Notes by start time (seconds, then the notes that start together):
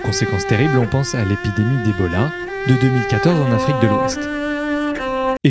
0.00 G4
0.84 F4
2.47 G4
3.31 C4
4.13 D4
4.98 C4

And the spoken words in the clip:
conséquences terribles, on pense à l'épidémie d'Ebola de 2014 en Afrique de l'Ouest. Et